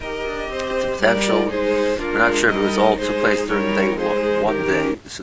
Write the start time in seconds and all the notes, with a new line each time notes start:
0.00 D#4 G4 A#4 D#5
0.26 D4
0.48 C4 C5
0.99 G3 A#4 D5
1.26 F4
1.47 G#3 D#4 G#4 C5
1.97 A#3 D4 F4 A#4
2.24 G#3
2.46 G3 D#4 A#4 D#5
2.96 G#3 G#4 C5
3.47 G3 A#4 C#5
3.95 G#3 G#4 C5
4.44 D#3 G4 A#4
4.69 C#4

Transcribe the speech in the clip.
It's a potential we're not sure if it was all took place during day one, one day, so